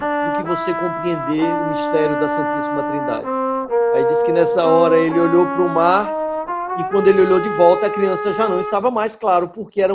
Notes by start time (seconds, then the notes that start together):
0.00 D4
0.44 E4
1.41 D4
3.22 C4
3.68 A#3
4.62 C4
5.10 C#4
6.02 D#4
6.47 F4
6.68 F#4
6.90 G#4